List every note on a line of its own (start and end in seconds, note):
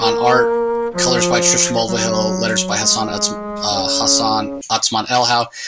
0.00 0.91 A#3
0.93 1.85 F3
1.86 2.78 F#3
2.78 3.70 G#3
3.70 4.61 C#3